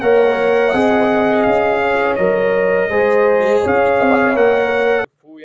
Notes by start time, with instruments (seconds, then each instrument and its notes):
0.00 tuba A#3, trombone A#4, horn C#5, trumpet F#5
0.73 tuba C4, trombone G#4, horn D#5
1.42 tuba C#4, trumpet F5
1.81 horn C#5
2.15 tuba F#3, trombone A#4, trumpet D#5
2.89 tuba G#3, trombone G#4, horn C5
3.60 tuba C#4, horn C#5
3.66 trumpet F5
4.00 tuba C4
4.34 tuba A#3, trombone A#4, trumpet F#5